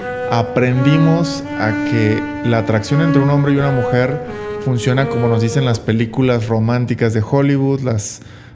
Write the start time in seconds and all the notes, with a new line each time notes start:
0.00 B3
0.72 C#4
1.44 D4
2.86 C#4
3.59 B3
4.27 G#3
5.00 A#3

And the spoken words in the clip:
aprendimos a que la atracción entre un hombre y una mujer funciona como nos dicen las películas románticas de Hollywood, las